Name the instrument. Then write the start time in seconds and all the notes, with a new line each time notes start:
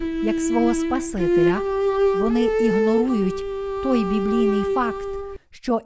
viola
0.00 E4
1.18 F4
1.54 G4
2.29 A4
3.08 G4